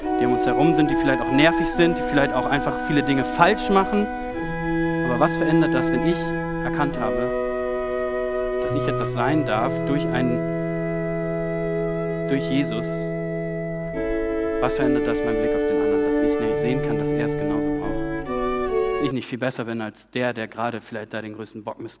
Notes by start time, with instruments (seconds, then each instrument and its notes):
0.00 tuba D#4, viola F#4 B4, flute F#5
0.85 viola E4, tuba E4, flute G#5
1.72 tuba B3, viola D#4, flute F#5
4.32 viola E4, flute G#5
4.39 tuba E3
6.92 tuba B3, viola F#4, flute D#5
8.69 tuba B2
9.14 flute E5
9.57 tuba E3, viola G#4
13.93 tuba C#4, viola E4 A4
14.77 tuba D4, viola D4, flute F#5
16.51 tuba D3
17.37 tuba D4
17.81 tuba C#4, viola E4
18.25 tuba B3, viola F#4 D5
18.68 tuba A3, viola C#5